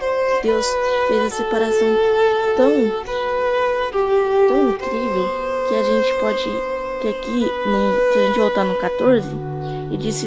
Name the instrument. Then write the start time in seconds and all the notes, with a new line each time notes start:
violin
0.00 C5
0.47 B4
1.30 A4
3.06 B4
3.92 G4
4.79 C5
7.40 B4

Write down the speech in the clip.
que Deus fez a separação tão tão incrível que a gente pode que aqui, no, se a gente voltar no 14, e disse